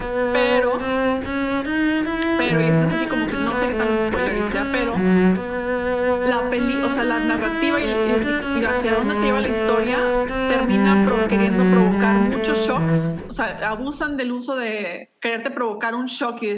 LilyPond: \new Staff \with { instrumentName = "cello" } { \time 4/4 \tempo 4 = 146 b2 c'4 cis'4 | dis'4 e'4 e4 e'8 dis'8 | cis'8 b8 a4 b8 gis8 cis'4 | fis4 b2. |
cis'4 dis'4 e'4 a4 | d'8 cis'8 b8 a8 gis4 a4 | b4 c'4 g4 a8 g8 | fis4 g4 a4 e4 | }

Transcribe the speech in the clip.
Pero, pero, y estás así como que no sé qué tan spoiler y sea, pero la peli, o sea, la narrativa y, y hacia dónde te lleva la historia termina queriendo provocar muchos shocks, o sea, abusan del uso de quererte provocar un shock